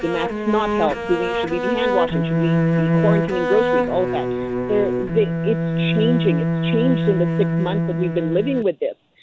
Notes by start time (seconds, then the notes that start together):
0.00 A#3
0.29 G#3
0.93 A#3
1.48 B3
2.10 E3
3.29 B3
3.87 B2
5.07 E3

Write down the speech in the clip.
Do masks not help? Do we should we be hand washing? Should we be quarantining groceries? All of that. They, it's changing. It's changed in the six months that we've been living with this.